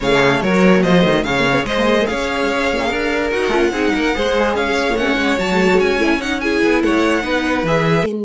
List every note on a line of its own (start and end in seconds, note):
0.00 0.41 C#3
0.00 0.40 G#4
0.00 0.41 C#5
0.00 0.41 F5
0.40 0.83 F#3
0.40 1.23 F#4
0.40 0.82 A#4
0.40 0.82 C#5
0.82 1.04 F3
0.82 1.23 C5
0.82 1.23 D#5
1.04 1.24 D#3
1.23 1.64 C#3
1.23 3.31 G#4
1.23 1.67 C#5
1.23 1.64 F5
1.64 2.05 G#3
1.64 2.08 C5
1.64 2.06 D#5
2.06 2.90 C#4
2.06 2.87 C#5
2.06 3.30 F5
2.87 3.32 D4
2.87 3.70 A#4
3.30 3.51 D#4
3.30 3.52 F#4
3.30 4.54 F#5
3.51 3.71 C#4
3.51 3.72 F4
3.71 3.92 C4
3.71 4.14 D#4
3.71 3.92 G#4
3.94 4.14 A#3
3.94 4.15 A#4
4.14 4.54 G#3
4.14 4.97 G#4
4.14 4.55 C5
4.54 4.95 C#4
4.54 6.41 C#5
4.54 4.96 F5
4.96 5.17 A3
4.96 5.37 C#4
4.96 5.38 F#5
5.17 5.38 G#3
5.37 5.79 F#3
5.37 5.98 F#4
5.37 5.79 A5
5.79 6.62 C#4
5.79 6.21 G#5
5.98 6.19 E4
6.21 6.42 D#4
6.21 6.40 F#5
6.40 7.22 E4
6.40 6.84 G#4
6.40 6.82 G#5
6.63 6.84 B3
6.82 7.23 A3
6.82 7.23 C#5
6.82 7.65 F#5
7.22 7.63 B3
7.22 7.64 D#4
7.22 8.05 B4
7.63 8.04 E3
7.63 8.06 G#4
7.63 8.06 E5